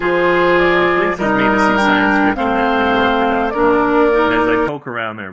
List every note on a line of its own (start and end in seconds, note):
0.00 1.16 F3
0.00 1.16 F4
0.00 1.16 G#4
0.00 0.58 C5
0.58 1.17 D5
1.17 2.34 G3
1.17 1.78 D#4
1.17 2.36 A#4
1.17 1.76 D#5
1.76 2.34 D4
1.76 2.35 G5
2.34 3.54 A3
2.34 3.52 C4
2.34 3.53 C5
2.34 3.49 F5
3.49 4.68 A#3
3.49 4.11 D4
3.49 4.68 A#4
3.49 4.67 D5
4.11 4.68 D#4